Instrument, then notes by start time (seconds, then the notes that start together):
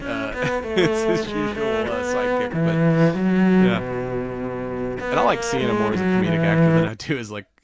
cello
0.00 C#4
0.33 B3
0.63 A3
1.26 G#3
1.55 A3
1.88 B3
2.53 E3
3.14 F#3
3.73 B2
5.00 B3
5.29 A#3
5.60 G#3
5.95 F#3
6.24 E3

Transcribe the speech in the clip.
Uh, it's his usual uh, sidekick, but yeah. And I like seeing him more as a comedic actor than I do as like